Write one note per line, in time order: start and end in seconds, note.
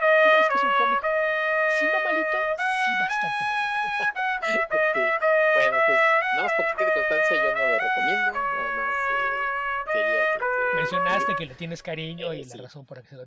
0.00 0.49 D#5
0.49 1.01 C#5
1.02 2.58 D#5
2.58 3.09 F#5
3.09 4.13 G#5
4.14 4.40 F#5
4.41 4.67 E5
4.70 4.93 D#5
4.93 5.19 E5
5.21 5.72 D#5
5.72 6.21 E5
6.21 6.47 F#5
6.47 6.74 E5
6.77 7.54 D#5
7.54 7.79 E5
7.79 8.31 F#5
8.34 9.86 C#5
9.86 10.38 D#5
10.40 10.91 B4
10.91 11.43 C#5